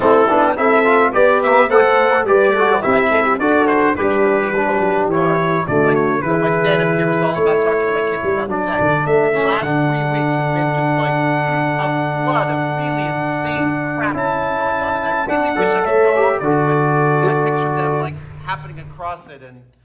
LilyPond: <<
  \new Staff \with { instrumentName = "trumpet" } { \time 4/4 \tempo 4 = 106 a'4 e''4 d''8 e''8 fis''4 | d''4 e''4 d''8 c''8 b'4~ | b'4 cis''4 d''8 cis''8 b'4~ | b'4 cis''2 d''4 |
e''4 fis''2.~ | fis''1~ | fis''4 a''2 fis''4 | e''4 d''2. | }
  \new Staff \with { instrumentName = "horn" } { \time 4/4 e'4 a'4 b'4 c''4 | b'8 a'8 g'8 a'16 g'16 a'4 d'4 | g'2 fis'4 gis'4~ | gis'4 a'2.~ |
a'1~ | a'1~ | a'2.~ a'8 d''8 | cis''4 a'2. | }
  \new Staff \with { instrumentName = "trombone" } { \time 4/4 c'8 d'8 e'8 f'8 g'4 a'4 | g'8 fis'8 e'4 fis'4 g'4 | d'4 e'4 a4 e'4~ | e'2. d'4~ |
d'8 cis'8 d'2.~ | d'1~ | d'4 e'2 d'8 a'8~ | a'8 g'8 fis'2. | }
  \new Staff \with { instrumentName = "tuba" } { \time 4/4 a8 b8 c'4 b4 a4 | g4 c'4 d'4 g4~ | g8 fis8 e4 d4 e4~ | e4 a4. g8 fis8 d8 |
a4 d2.~ | d1 | d'4 cis'2 d'8 fis8 | a4 d2. | }
>>